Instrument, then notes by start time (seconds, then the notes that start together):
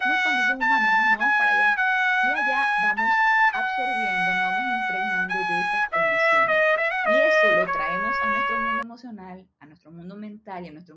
trumpet
0.00 F#5
0.60 A5
1.19 G#5
1.76 F#5
2.35 G#5
2.96 A5
3.52 F#5
5.28 G#5
5.92 E5
6.47 D#5
6.77 E5
6.90 F#5
7.05 D#5
7.66 C#5